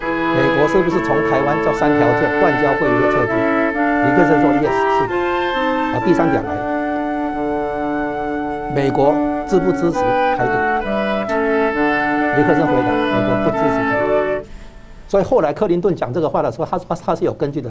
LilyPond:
<<
  \new Staff \with { instrumentName = "flute" } { \time 4/4 \tempo 4 = 133 b'2 cis''2 | fis''2~ fis''16 d''4 e''8.~ | e''16 f''2 ais''4 a''8.~ | a''4.~ a''16 g''8 fis''4.~ fis''16~ |
fis''1~ | fis''2 g''4 fis''4 | e''2 fis''2~ | fis''4 e''4.~ e''16 d''4~ d''16 | }
  \new Staff \with { instrumentName = "oboe" } { \time 4/4 gis'2 a'2~ | a'1~ | a'2~ a'16 g'4 c''8.~ | c''4~ c''16 a'2~ a'8.~ |
a'1~ | a'2 b'4 fis'4 | b'4 a'2. | b'2 a'2 | }
  \new Staff \with { instrumentName = "clarinet" } { \time 4/4 e'1 | d'2~ d'16 fis'4 e'8.~ | e'16 d'2 g'4 f'8.~ | f'16 dis'4 e'4 d'4.~ d'16~ |
d'1~ | d'1~ | d'4 cis'4 d'2~ | d'2 cis'4 fis'4 | }
  \new Staff \with { instrumentName = "bassoon" } { \time 4/4 e2 a4 a,4 | d2~ d16 d'4 cis'8.~ | cis'16 d'2 e'4 f'8.~ | f'16 c'4 cis'4 d'4.~ d'16~ |
d'16 d2.~ d8. | d'4 cis'4 b4 a4 | g4 a4 d4 d'8 cis'8 | b8 a8 g4 a4 d4 | }
>>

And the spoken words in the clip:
美国是不是从台湾叫三条件断交、会约、撤军？尼克森说：“Yes，是的。” 啊，第三点来了，美国支不支持台独？尼克森回答：“美国不支持台独。”所以后来克林顿讲这个话的时候，他说他是有根据的。